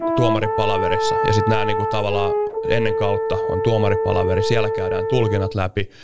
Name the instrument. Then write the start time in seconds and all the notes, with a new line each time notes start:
horn
0.00 E4
0.40 A4
2.08 G#4
2.53 A4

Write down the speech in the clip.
tuomaripalaverissa, ja sitten nämä niinku tavallaan ennen kautta on tuomaripalaveri, siellä käydään tulkinnat läpi.